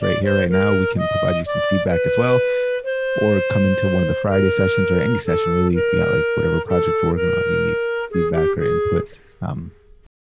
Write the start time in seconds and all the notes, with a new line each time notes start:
0.00 D5
0.23 C5
0.48 A#4
0.96 D#5
1.45 D5
1.88 B4
2.84 C5
4.28 A#4
5.24 A4
5.73 A#4
6.66 A4
7.14 A#4
8.10 G#4
8.33 G4
8.57 G#4